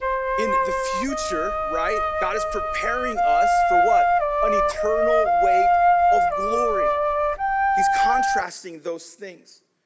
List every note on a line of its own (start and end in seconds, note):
0.00 1.05 C5
1.07 3.15 D#5
3.15 4.19 F5
4.19 4.72 D5
4.74 5.25 D#5
5.25 6.30 F5
6.30 7.35 D5
7.37 8.42 G5